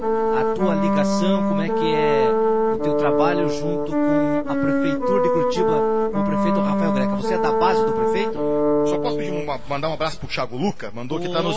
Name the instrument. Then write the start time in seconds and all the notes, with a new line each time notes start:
bassoon
0.00 A3
0.58 G3
1.66 A3
2.77 D3
3.89 D4
4.44 C#4
4.99 B3
5.53 A3
6.12 G3
7.21 A3
8.33 D3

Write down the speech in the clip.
a tua ligação, como é que é o teu trabalho junto com a Prefeitura de Curitiba, com o prefeito Rafael Greca? Você é da base do prefeito? Só posso pedir uma- mandar um abraço pro Thiago Luca, mandou que tá Ô, nos